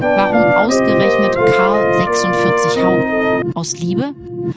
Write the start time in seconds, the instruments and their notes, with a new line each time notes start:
0.00 tuba B3, trombone D4, horn D5, trumpet G5
0.32 trumpet F5
0.67 tuba C4, trombone G4, horn C5, trumpet D#5
1.00 tuba A#3
1.35 tuba A3, trombone F4, trumpet F5
1.73 trumpet D#5
2.05 tuba A#3, horn A#4, trumpet D5
2.74 tuba C4, trombone D#4, trumpet D#5
3.08 horn A4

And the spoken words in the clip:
Warum ausgerechnet Karl 46 Haupt? Aus Liebe?